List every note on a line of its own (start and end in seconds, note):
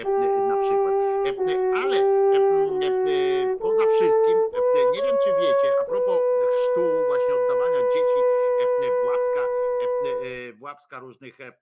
0.03 1.37 G4
1.37 1.81 F#4
1.81 2.67 G4
2.67 3.58 F#4
3.60 4.50 A4
4.52 4.95 B4
4.95 5.86 C#5
5.88 10.39 B4